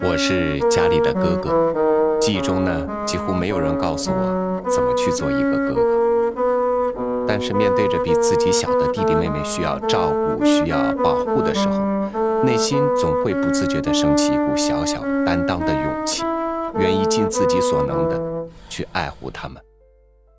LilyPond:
\new Staff \with { instrumentName = "bassoon" } { \time 4/4 \tempo 4 = 104 cis'4 ais4 fis8 e8 dis4 | cis4 gis4 cis4 fis4 | b4 cis'4 ais4 b4 | b,4 b4 ais4 b8 a8 |
gis4 a4 d'8 cis'8 b8 a8 | g4 a4 b4 cis'4 | d'2 cis'4 dis'4 | e'4 a4 b4 e4 | }